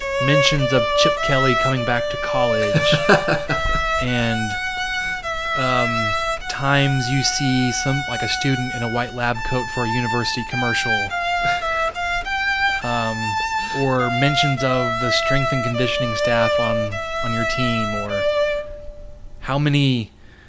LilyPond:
\new Staff \with { instrumentName = "violin" } { \time 4/4 \tempo 4 = 103 cis''4 d''4 e''4 d''4~ | d''2 e''4 fis''4~ | fis''4 e''2 fis''4~ | fis''1 |
a''2 g''4 f''4 | e''8 f''8 g''4 a''2 | f''4 e''2 d''4~ | d''4 e''2 d''4 | }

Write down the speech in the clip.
mentions of Chip Kelly coming back to college, and um, times you see some like a student in a white lab coat for a university commercial. Um, or mentions of the strength and conditioning staff on on your team, or how many